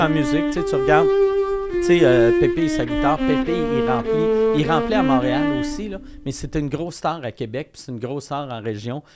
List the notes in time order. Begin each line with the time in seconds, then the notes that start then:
0.00 D4
0.55 G4
1.70 F4
2.56 D#4
2.88 D4
3.16 C4
3.46 A#3
4.05 A3
4.63 A#3
4.92 C4
5.20 D4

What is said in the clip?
en musique, tu regardes, tu sais, euh, Pépé et sa guitare, Pépé, il remplit, il remplit à Montréal aussi, là, mais c'est une grosse star à Québec, puis c'est une grosse star en région,